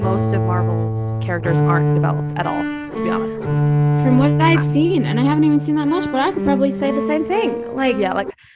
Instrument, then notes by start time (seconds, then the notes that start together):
double bass
0.00 A2
1.44 D3
2.43 D4
2.94 A3
3.44 D3
5.86 D4
6.34 G3
6.82 A3
7.31 A#3
7.78 C4